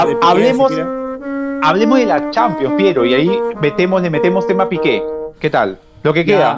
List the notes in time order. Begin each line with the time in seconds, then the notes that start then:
0.00 A#3
0.61 C4
1.19 C#4
1.76 D4
2.36 D#4
2.65 D4
2.94 C4
3.25 A#3
3.53 G#3
4.12 A#3
4.73 D#3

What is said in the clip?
Ha- de Piqué a hablemos- Shakira. Hablemos de la Champions, Piero, y ahí metemos, le metemos tema Piqué. ¿Qué tal? Lo que queda, Ya.